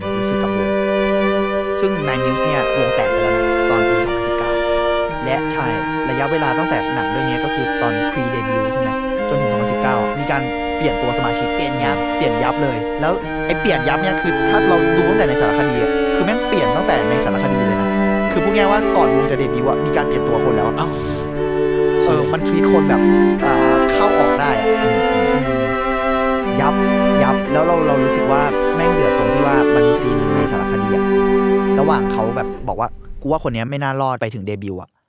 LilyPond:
<<
  \new Staff \with { instrumentName = "violin" } { \time 4/4 \tempo 4 = 59 d''2 dis''4 f''4 | d''4 g''2.~ | g''4 f''2.~ | f''4 g''2 fis''4~ |
fis''4 e''2 d''4~ | d''2. e''4 | f''4 e''4 d''4 c''4 | b'4 a'8 g'2~ g'8 | }
  \new Staff \with { instrumentName = "violin" } { \time 4/4 b'2 c''2 | ais'1 | c''2 ais'2~ | ais'2 a'2 |
b'2 a'8 g'8 fis'4~ | fis'4 a'4 d'4 g'4 | a'4 g'2~ g'8 fis'8 | g'4 fis'4 g'2 | }
  \new Staff \with { instrumentName = "viola" } { \time 4/4 g'2. f'4~ | f'4 dis'2.~ | dis'2 d'2~ | d'4 dis'4 e'4 d'4~ |
d'2 cis'4 a4~ | a4 fis'4 g'8 f'8 e'8 d'8 | c'2 b4 c'4 | d'4.~ d'16 c'16 b2 | }
  \new Staff \with { instrumentName = "cello" } { \time 4/4 g2 c'8 ais8 a4 | ais4 dis4 dis'4. d'8 | c'4 gis4 ais2~ | ais4 dis4 cis4 d'8 cis'8 |
b8 a8 g4 a4 d4~ | d2 g4 c'8 b8 | a8 b8 c'4 g4 a4 | b8 c'8 d'8 d8 g2 | }
>>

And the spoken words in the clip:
รู้สึกกับวง ซึ่งนายมิวส์เนี่ยวงแตกไปแล้วนะ ตอนปี 2019 และใช่ ระยะเวลาตั้งแต่หนังเรื่องนี้ก็คือตอน pre debut ใช่ไหม จนถึง 2019อะมีการ เปลี่ยนตัวสมาชิกเปลี่ยนยับเปลี่ยนยับเลย แล้วไอ้เปลี่ยนยับเนี่ยคือถ้าเราดูตั้งแต่ในสารคดีอะคือแม่งเปลี่ยนตั้งแต่ในสารคดีเลยนะคือพูดง่ายๆว่าก่อนวงจะเดบิวต์อะมีการเปลี่ยนตัวคนแล้วอะเอ้าเออมันทรีตคนแบบอ่าเข้าออกได้อะอืมอืมอืมยับยับแล้วเราเรารู้สึกว่าแม่งเดือดตรงที่ว่ามันมีซีนหนึ่งในสารคดีอะระหว่างเขาแบบบอกว่ากูว่าคนเนี้ยไม่น่ารอดไปถึงเดบิวต์อะ